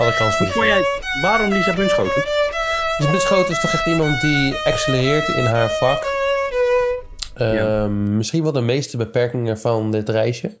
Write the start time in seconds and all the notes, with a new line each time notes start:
0.00 E5
0.49 C#5
1.02 F#5
1.50 E5
1.76 D5
2.04 C#5
2.26 D5
2.52 E5
3.01 C#5
3.50 E5
4.02 F#5
4.51 D#5
5.03 E5
5.54 D#5
6.03 C#5
6.51 B4